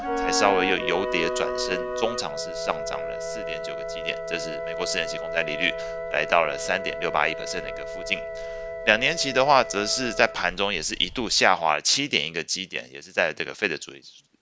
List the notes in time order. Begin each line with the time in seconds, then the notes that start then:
0.00 A#3 C#4 C#5 F#5
0.74 B3 F#4 B4 D#5
2.24 E3 G#4 E5